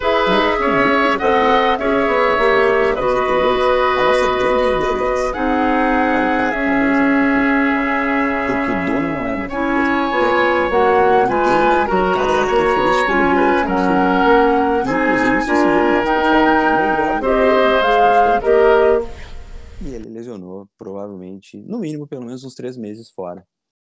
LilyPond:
<<
  \new Staff \with { instrumentName = "flute" } { \time 4/4 \tempo 4 = 101 e''2 fis''4 e''4~ | e''4 dis''2.~ | dis''4 fis''2 e''4~ | e''1 |
gis''2 fis''4 gis''4 | ais''2 gis''4 fis''4~ | fis''4 gis''2 g''4~ | g''4 dis''4 f''4 dis''4 | }
  \new Staff \with { instrumentName = "oboe" } { \time 4/4 b'4 cis''4 dis''4 cis''4~ | cis''4 b'2.~ | b'4 gis'2.~ | gis'1 |
cis''2. b'4 | ais'8 b'8 cis''4. b'8 ais'4~ | ais'4 gis'4 ais'2~ | ais'4 c''2 ais'4 | }
  \new Staff \with { instrumentName = "clarinet" } { \time 4/4 gis'2 a'4 gis'4 | g'4 fis'2.~ | fis'4 dis'2 cis'4~ | cis'1 |
e'4 f'4 fis'4 f'4 | fis'2 f'4 cis'4~ | cis'4 dis'4 f'4 dis'4~ | dis'4 g'4 gis'4 g'4 | }
  \new Staff \with { instrumentName = "bassoon" } { \time 4/4 e'8 dis'8 cis'4 c'4 cis'8 b8 | ais4 b2.~ | b4 c'2 cis'4~ | cis'4 cis2. |
cis'4 b4 ais4 gis4 | fis8 gis8 ais8 b8 cis'4 fis4 | ais4 c'4 d'4 dis'4~ | dis'4 c'4 gis4 ais4 | }
>>